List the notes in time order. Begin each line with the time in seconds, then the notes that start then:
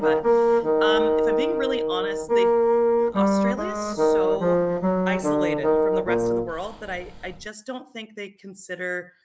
0.00 D#3
0.23 A#3
0.62 D#3
2.27 A#3
3.14 G3
3.56 G#3
3.96 D#3
4.40 F3
4.81 F#3
5.22 D3
5.61 D#3
6.05 A#2